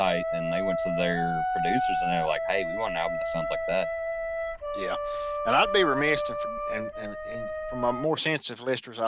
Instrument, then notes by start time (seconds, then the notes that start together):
flute
0.00 E5
1.14 F#5
2.26 E5
4.60 D5
6.91 D#5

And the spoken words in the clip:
And they went to their producers and they're like, "Hey, we want an album that sounds like that." Yeah, and I'd be remiss and for and, and, and from my more sensitive listeners, I